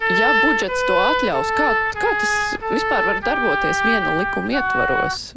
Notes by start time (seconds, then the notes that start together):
0.00 A4
0.67 B4
1.32 A4
1.94 G#4
2.61 A4
3.21 G4
4.51 F#4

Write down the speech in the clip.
ja budžets to atļaus. Kā, kā tas vispār var darboties viena likuma ietvaros?